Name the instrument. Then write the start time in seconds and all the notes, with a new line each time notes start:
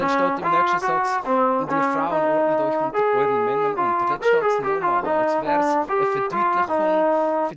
trombone
0.00 C#4
0.43 F4
0.81 F#4
1.25 C4
1.69 C#4
2.10 D#4
2.93 G#4
3.76 F4
4.21 A#4
4.42 G#4
4.63 G4
4.82 F4
5.05 D#4
5.45 D4
5.88 G4
6.31 F4
6.68 D#4